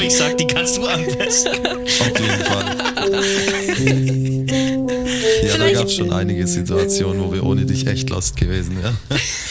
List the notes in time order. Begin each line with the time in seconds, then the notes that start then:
0.00 B3
3.00 G3
3.77 C3
4.48 C4
4.84 B3
5.21 A3
5.59 G3
5.96 F3
6.70 G3
7.41 C3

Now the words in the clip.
ich sage, die kannst du am besten. Auf jeden Fall. Ja, da Vielleicht- gab es schon einige Situationen, wo wir ohne dich echt lost gewesen wären.